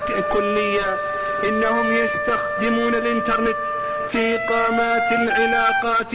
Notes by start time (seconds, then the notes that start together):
0.00 D5
4.14 E5
4.70 F5
5.28 G5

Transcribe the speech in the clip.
كليا إنهم يستخدمون الإنترنت في إقامات العلاقات